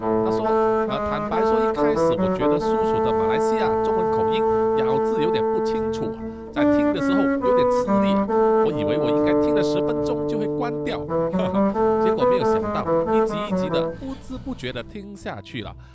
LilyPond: \new Staff \with { instrumentName = "bassoon" } { \time 4/4 \tempo 4 = 138 a,4 a4 gis4 a4 | d8 e8 fis8 d8 a2~ | a1~ | a2. d'4 |
cis'4 b4 g4 a4 | d1~ | d4. e8 fis8 g8 a4 | b8 a8 gis8 e8 a8 gis8 fis8 e8 | }